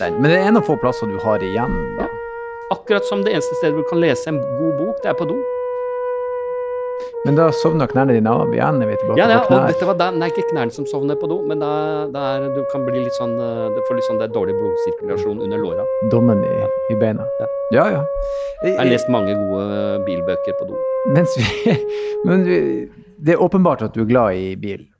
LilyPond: \new Staff \with { instrumentName = "horn" } { \time 4/4 \tempo 4 = 84 gis'4 ais'2. | b'2 cis''4 b'4~ | b'2 ais'4 gis'8 ais'8 | c''2 ais'4 gis'4~ |
gis'4 cis''2 c''4 | ais'4 gis'8 ais'8 c''2 | cis''2 dis''4. cis''8~ | cis''4 c''4 gis'2 | }